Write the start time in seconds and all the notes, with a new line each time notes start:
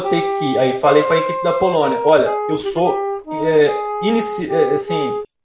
0.01 G4
0.82 C5
1.78 A#4
2.22 G#4
2.63 G4
2.73 F4
2.81 G4
3.23 D#4
3.63 G#4
4.44 G4
4.84 G#4